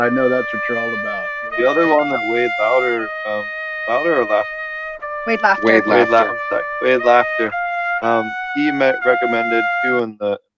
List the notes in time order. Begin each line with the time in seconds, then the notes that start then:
0.00 D5
1.50 D#5
1.99 F5
2.98 D#5
5.00 D5
6.98 D#5
7.51 F5
8.02 F#5
9.00 F5